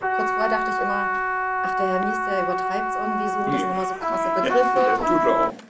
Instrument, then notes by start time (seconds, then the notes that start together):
trombone
0.01 F#4
4.01 E4
4.49 F#4
5.01 E4